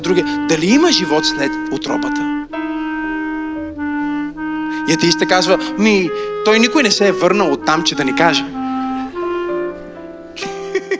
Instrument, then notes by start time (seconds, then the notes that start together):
clarinet
0.00 D4
0.66 D#4
1.83 D4
2.49 D#4
3.73 D4
4.33 D#4
6.03 G#4
6.95 F#4
7.27 F4
7.57 D#4
7.90 C#4
8.49 C4
9.12 F4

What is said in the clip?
другия, дали има живот след отробата? И атеиста казва, ми, той никой не се е върнал от там, че да ни каже.